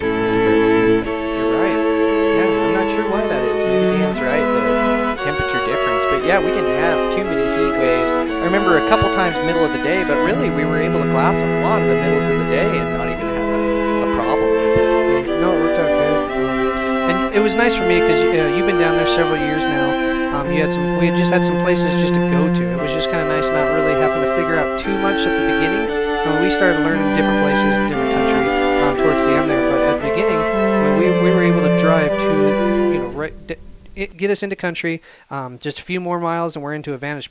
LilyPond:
<<
  \new Staff \with { instrumentName = "violin" } { \time 4/4 \tempo 4 = 58 a'4 cis''2 dis''4 | e''4 fis''8 e''8 dis''4 e''4 | fis''4.~ fis''16 e''2~ e''16~ | e''4.~ e''16 c''4 d''4 e''16~ |
e''8. f''4 g''2 a''16~ | a''2 e''2 | g''4 fis''4 g''4 f''4 | e''8 d''8 e''4 d''2 | }
  \new Staff \with { instrumentName = "violin" } { \time 4/4 e'4 a'2. | b'4 cis''4 gis'2 | cis''4 b'4 gis'2~ | gis'8. b'4 a'4 g'4~ g'16~ |
g'8. a'4 d''4 c''4~ c''16~ | c''1 | a'2 b'4 g'4~ | g'4 c''2 b'4 | }
  \new Staff \with { instrumentName = "viola" } { \time 4/4 cis'4 e'2 fis'4 | b4 fis'2 e'4~ | e'4 dis'4 b2~ | b8. e'4. f'8 e'8 d'8 c'16~ |
c'4~ c'16 f'4. e'4 f'16~ | f'2 g'2 | e'4 d'2 c'8 d'8 | e'4 a'2 g'8 f'8 | }
  \new Staff \with { instrumentName = "cello" } { \time 4/4 a,4 a4 gis4. fis8 | gis4 ais4 c'4 cis'8 b8 | a4 b4 e2~ | e8. gis4 a4 b4 c'16~ |
c'8. a4 ais4 c'4 f16~ | f2 c'2 | cis'4 d'4 g4 a8 b8 | c'8 b8 a8 g8 f4 g4 | }
>>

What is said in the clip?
Yeah. you can barely see anything. You're right. Yeah, I'm not sure why that is. Maybe Dan's right, the temperature difference. But yeah, we didn't have too many heat waves. I remember a couple times middle of the day, but really we were able to glass a lot of the middles of the day and not even have a, a problem with it. Yeah, no, it worked out good. Um, and it was nice for me because uh, you've been down there several years now. Um, you had some, we had just had some places just to go to. It was just kind of nice not really having to figure out too much at the beginning. I mean, we started learning different places in different country um, towards the end there, but at the beginning, I mean, we we were able to drive to, you know, right. D- get us into country, um, just a few more miles, and we're into a vantage